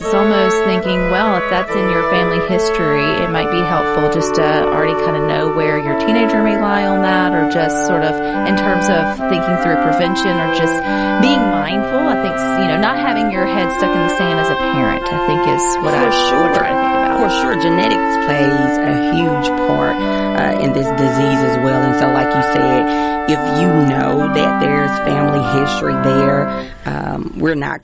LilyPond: <<
  \new Staff \with { instrumentName = "flute" } { \time 4/4 \tempo 4 = 72 e''1 | fis''4 d''2 e''4 | fis''2 g''4 e''8 f''8 | g''4. f''8 e''4. f''8 |
g''2 a''4 g''4~ | g''4 a''4 fis''2 | e''2 fis''2~ | fis''4 d''2 c''4 | }
  \new Staff \with { instrumentName = "oboe" } { \time 4/4 cis''4 b'8 cis''8 d''4 cis''4 | d''4 a'2.~ | a'2 b'4 g'4 | c''4 b'4 g'2 |
c''2. d''4 | c''8 ais'8 a'2 b'4~ | b'4 a'2.~ | a'4 g'4. f'8 e'4 | }
  \new Staff \with { instrumentName = "clarinet" } { \time 4/4 a'4 b'4 a'8 gis'8 a'4~ | a'4 fis'2 e'4 | d'2. c'8 d'8 | e'4 d'4 c'4. d'8 |
e'8 f'8 g'8 e'8 f'2 | e'2 d'2~ | d'4 cis'4 d'2 | c'2 b4 g4 | }
  \new Staff \with { instrumentName = "bassoon" } { \time 4/4 a4 gis4 e4 a4 | d2. cis'4 | d'4 d4 g4 c'4~ | c'8 e8 g4 c2 |
c'8 d'8 e'8 c'8 f'4 b4 | c'4 cis'4 d'4 b4 | g4 a4 d'2 | d4 g4 g,4 c4 | }
>>